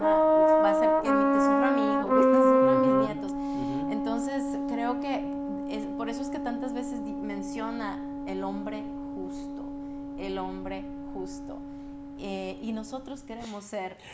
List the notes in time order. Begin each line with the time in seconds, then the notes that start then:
0.00 D#4
1.03 C#4
2.06 C4
3.08 C#4